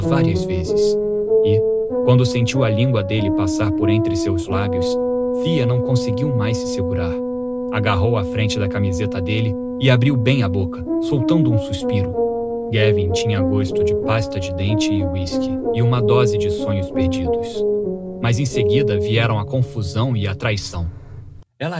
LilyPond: \new Staff \with { instrumentName = "tuba" } { \time 4/4 \tempo 4 = 94 e8 fis8 gis4 a4 b4 | cis'4 dis'4 e'4 b4~ | b1~ | b1~ |
b4 e'8 dis'8 cis'8 b8 ais4 | gis8 ais8 c'8 gis8 cis'4 dis'8 cis'8 | c'8 ais8 gis4 cis'8 c'8 ais8 gis8 | fis4 gis4 cis2 | }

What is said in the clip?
várias vezes. E, quando sentiu a língua dele passar por entre seus lábios, Fia não conseguiu mais se segurar. Agarrou a frente da camiseta dele e abriu bem a boca, soltando um suspiro. Gavin tinha gosto de pasta de dente e uísque, e uma dose de sonhos perdidos. Mas em seguida vieram a confusão e a traição. Ela